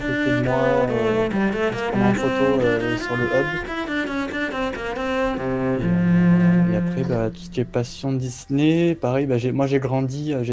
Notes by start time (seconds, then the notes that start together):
0.00 D4
0.46 B3
0.88 A3
1.32 G3
1.52 A3
1.72 A#3
1.93 G3
2.17 C4
2.62 D4
2.80 D#4
3.00 F4
3.67 E4
3.87 D4
4.07 C#4
4.31 D4
4.51 C4
4.75 A#3
4.96 C4
5.37 C3
5.82 F3